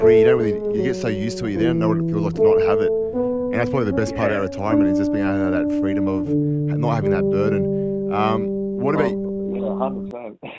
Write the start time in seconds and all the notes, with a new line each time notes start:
0.00 A3
0.38 G#3
0.76 F#3
1.55 E3
2.36 A3
3.13 B3
3.90 C#4
4.69 D4
6.25 D3
7.01 G3